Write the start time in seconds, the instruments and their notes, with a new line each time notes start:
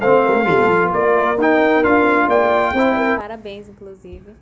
0.00 tuba A3, trombone C4, horn C5, trumpet F5
0.25 horn A#4
0.45 tuba G3, trombone F4, horn A4
0.68 tuba F3
0.93 tuba A#3, horn A#4, trumpet D5
1.37 tuba D#4, trombone D#4, trumpet G5
1.83 tuba D4, trombone F4, trumpet F5
2.27 tuba A#3, horn D5, trumpet G5
2.73 tuba C4, trombone E4, horn C5
2.96 horn A#4